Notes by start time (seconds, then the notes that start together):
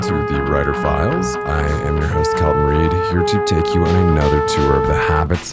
0.00 G#4
2.12 A4
3.16 G#4
4.20 A4